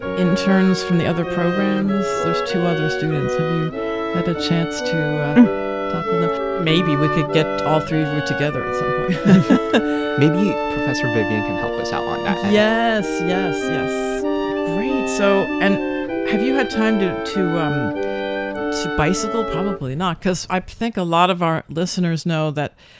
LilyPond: <<
  \new Staff \with { instrumentName = "oboe" } { \time 4/4 \tempo 4 = 97 cis''2 dis''4 e''4 | fis''4 dis''4 e''4 fis''4~ | fis''8. e''2 d''4 e''16~ | e''8. fis''4 d''4 e''4 fis''16~ |
fis''8. a''2~ a''16 ais''4~ | ais''4 g''2 ais''8 a''8~ | a''2 g''2 | fis''4 g''4 fis''4 e''4 | }
  \new Staff \with { instrumentName = "clarinet" } { \time 4/4 ais'2 c''4 cis''4~ | cis''4 b'4 a'4.~ a'16 b'16~ | b'4.~ b'16 a'8 g'8 fis'4 b'16~ | b'8. cis''4 b'4. a'8.~ |
a'4.~ a'16 d''2~ d''16~ | d''4 ais'4 dis''4 d''4 | dis''4 d''8 c''8 b'4 a'4~ | a'4 b'4 a'4. g'8 | }
  \new Staff \with { instrumentName = "horn" } { \time 4/4 cis'4 fis'2 gis'4 | fis'2 e'4 d'4~ | d'4.~ d'16 cis'4 d'4~ d'16~ | d'8. cis'4 fis'4 e'4 d'16~ |
d'4.~ d'16 f'2~ f'16~ | f'4 g'2.~ | g'4 fis'4 g'4 e'4 | d'2. cis'4 | }
  \new Staff \with { instrumentName = "tuba" } { \time 4/4 fis2 f8 dis8 cis'8 b8 | ais4 b4 cis'4 d'8. b16~ | b8. g4 a4 d4 g16~ | g8. ais4 b4 cis'4 d'16~ |
d'2~ d'8. ais4~ ais16~ | ais4 dis'8 d'8 c'4 d'4 | c'4 d'4 e'4 cis'4 | d'4 g4 d'4 a4 | }
>>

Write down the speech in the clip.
interns from the other programs. There's two other students. Have you had a chance to uh, talk with them? Maybe we could get all three of you together at some point. Maybe Professor Vivian can help us out on that. end. yes, yes, yes. Great. So, and have you had time to to um, to bicycle? Probably not, because I think a lot of our listeners know that